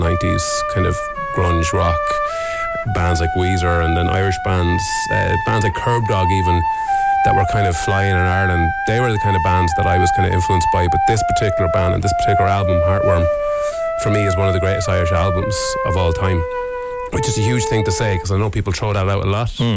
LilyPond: \new Staff \with { instrumentName = "flute" } { \time 4/4 \tempo 4 = 105 d''2 cis''4 d''4 | e''4 fis''2. | a''2 ais''8 a''4. | g''4 f''8 g''2~ g''8 |
a''4 g''4 a''4 g''8 f''8 | e''4 f''4 d''2 | e''2 d''4 c''4 | b'2 a'2 | }